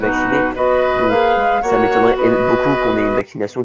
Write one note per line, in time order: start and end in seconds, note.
0.00 0.55 B2
0.00 0.54 D#4
0.00 0.54 F#4
0.00 0.54 B4
0.54 1.09 B3
0.54 1.08 F#4
0.54 1.62 B4
0.54 1.09 D#5
1.08 1.36 A#3
1.08 1.62 G#4
1.08 1.61 F5
1.36 1.62 G#3
1.61 2.15 A#3
1.61 3.21 F#4
1.61 2.15 C#5
1.61 2.15 F#5
2.15 3.21 B3
2.15 3.21 B4
2.15 3.21 D#5